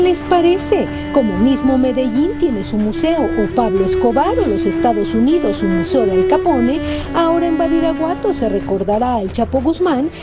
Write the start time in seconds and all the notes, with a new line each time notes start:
0.00 D4
2.93 E4
3.51 F#4
4.10 E4
5.30 D4
5.59 E4
5.87 F#4
6.47 E4
6.74 D4
7.06 C#4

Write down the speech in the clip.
les parece? Como mismo Medellín tiene su museo, o Pablo Escobar o los Estados Unidos su museo de Al Capone, ahora en Badiraguato se recordará al Chapo Guzmán